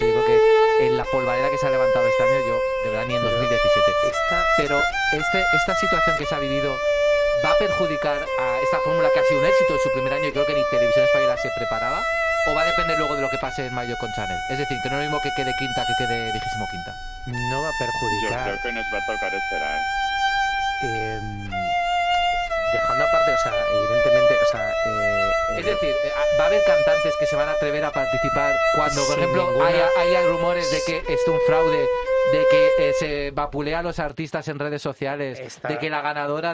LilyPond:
\new Staff \with { instrumentName = "violin" } { \time 4/4 \tempo 4 = 58 a'4 c''2 d''4 | e''8 f''16 g''16 f''8 e''8 d''2 | c''2 d''4 e''4~ | e''4 fis''2.~ |
fis''8. a''4 g''2~ g''16~ | g''8. f''4 e''4 d''4 e''16~ | e''8. d''2~ d''16 e''4 | c''2 b'4 c''4 | }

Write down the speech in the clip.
¿eh? Yo creo que en la polvareda que se ha levantado este año, yo de verdad ni en 2017. Pero Este, esta situación que se ha vivido va a perjudicar a esta fórmula que ha sido un éxito en su primer año y creo que ni Televisión Española se preparaba? ¿O va a depender luego de lo que pase en mayo con Channel? Es decir, que no es lo mismo que quede quinta que quede vigésimo quinta. No va a perjudicar. Yo creo que nos va a tocar esperar. Eh, dejando aparte, o sea, evidentemente, o sea... Eh, es decir, eh, va a haber cantantes que se van a atrever a participar cuando, por ejemplo, haya, rumores de que es un fraude, de que eh, se vapulea a los artistas en redes sociales, de que la ganadora